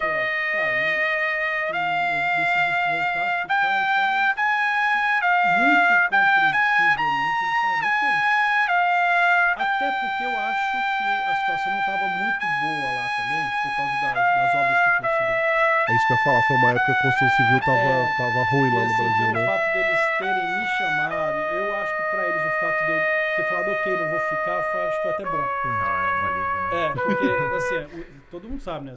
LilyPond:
\new Staff \with { instrumentName = "trumpet" } { \time 4/4 \tempo 4 = 69 dis''2 f''2 | g''4 gis''4 f''4 g''8 gis''8 | ais''4 gis''4 f''4 g''4~ | g''2~ g''16 gis''4.~ gis''16~ |
gis''16 f''4 e''4 a''4 fis''8 g''16~ | g''16 a''2 e''4 fis''8.~ | fis''16 dis''2.~ dis''8.~ | dis''4 cis''2 b'4 | }